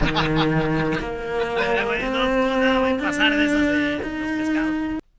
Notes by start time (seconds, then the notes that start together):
0.00 D#3
1.00 A#3
2.00 C4
2.99 D4
4.03 D#4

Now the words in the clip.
Eh, güey, dos, ¿Cómo se llama, güey? Pasar de esas de los pescados.